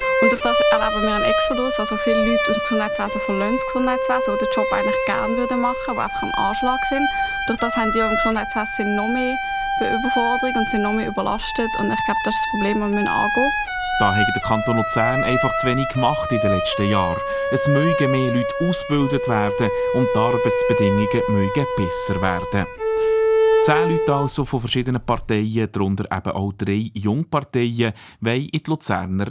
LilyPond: \new Staff \with { instrumentName = "violin" } { \time 4/4 \tempo 4 = 79 c''8 d''8 dis''4 d''2 | c''1 | g''2 e''4 g''4~ | g''2. a''4~ |
a''4 gis''4 fis''4 e''4~ | e''4 dis''4 cis''2~ | cis''4 b'2.~ | b'2 a'2 | }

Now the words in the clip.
Und durch das erleben wir einen Exodus. Also viele Leute aus dem Gesundheitswesen verlassen das Gesundheitswesen, die den Job eigentlich gerne machen würden, die einfach am Anschlag sind. Durch das haben die, die im Gesundheitswesen noch mehr Überforderung und sind noch mehr überlastet. Und ich glaube, das ist das Problem, das wir angehen müssen. Da hat der Kanton Luzern einfach zu wenig gemacht in den letzten Jahren. Es mögen mehr Leute ausgebildet werden und die Arbeitsbedingungen mögen besser werden. Zehn Leute also von verschiedenen Parteien, darunter eben auch drei Jungparteien, wollen in die Luzerner